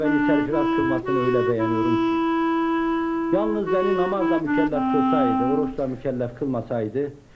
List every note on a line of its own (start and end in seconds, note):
0.00 0.48 D4
0.48 1.01 E4
1.02 1.54 F#4
1.55 3.62 E4
3.62 4.15 F#4
4.16 4.42 E4
4.43 4.69 D4
4.70 5.74 C4